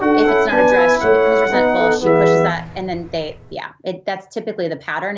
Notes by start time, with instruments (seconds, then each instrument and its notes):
0.00 tuba D4, trombone F#4, horn A4, trumpet F#5
0.26 tuba C#4, trombone E4
0.48 tuba B3, trombone D4, horn B4, trumpet G#5
0.76 trombone E4
1.00 tuba A3, horn C#5, trumpet F#5
1.50 tuba B3, trombone D#4, horn B4
1.77 horn A4
1.99 tuba E3, trombone B3, horn G#4, trumpet E5